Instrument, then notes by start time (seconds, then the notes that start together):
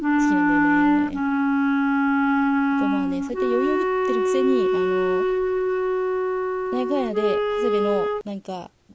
clarinet
0.00 D4
1.12 C#4
3.32 F#4
7.12 G#4